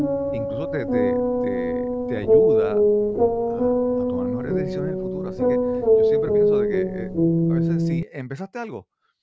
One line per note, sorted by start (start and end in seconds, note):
0.00 0.88 C#4
0.88 2.22 B3
2.26 2.69 A3
2.69 3.14 G#3
3.17 3.58 A#3
3.58 4.47 B3
4.48 5.37 F#3
5.39 5.82 B3
5.82 6.26 A3
6.27 6.70 G#3
6.70 7.14 F#3
7.14 8.03 E3